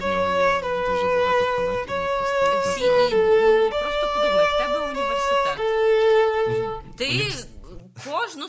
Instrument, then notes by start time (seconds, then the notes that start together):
violin
0.00 C#5
0.62 B4
1.87 C#5
2.80 B4
3.10 A4
3.71 D5
4.94 C#5
5.57 A4